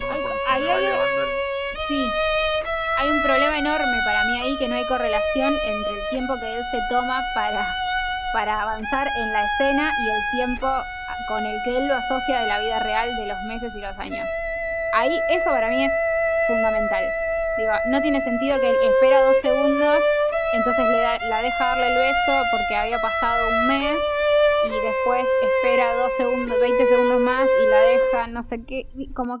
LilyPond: \new Staff \with { instrumentName = "violin" } { \time 4/4 \tempo 4 = 68 cis''2 dis''4 e''4 | fis''4 dis''2 fis''4~ | fis''2 gis''2 | fis''1 |
e''1~ | e''4 c''4 d''4 e''4 | f''2 e''4 d''4 | c''2 b'4 c''4 | }